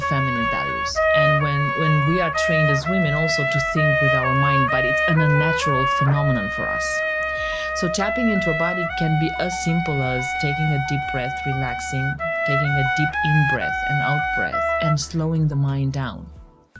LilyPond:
\new Staff \with { instrumentName = "trumpet" } { \time 4/4 \tempo 4 = 128 cis''2 dis''4 cis''4~ | cis''4 dis''4 e''2 | dis''4 cis''4 dis''4 b'4 | cis''4 dis''2.~ |
dis''4 e''2 fis''4~ | fis''1~ | fis''2 e''4 fis''4 | gis''4 fis''2 e''4 | }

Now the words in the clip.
feminine values. And when when we are trained as women also to think with our mind, but it's an unnatural phenomenon for us. So tapping into a body can be as simple as taking a deep breath, relaxing, taking a deep in breath and out breath and slowing the mind down.